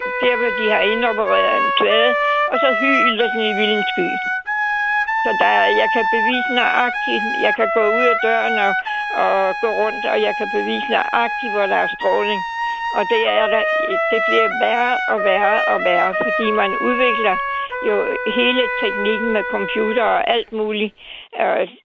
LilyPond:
\new Staff \with { instrumentName = "trumpet" } { \time 4/4 \tempo 4 = 95 b'2 cis''4 d''4 | e''4 fis''2 gis''4 | a''2 fis''4 gis''4 | e''4 fis''4 gis''2~ |
gis''2. ais''4~ | ais''4 dis''4 e''4 fis''4 | dis''4 e''8 dis''8 cis''2 | b'1 | }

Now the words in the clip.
der, hvor de har indopereret en plade, og så hyler den i vilden sky. Så der, jeg kan bevise nøjagtigt, jeg kan gå ud af døren og, og gå rundt, og jeg kan bevise nøjagtigt, hvor der er stråling. Og det, er der, det bliver værre og værre og værre, fordi man udvikler jo hele teknikken med computer og alt muligt. Øh,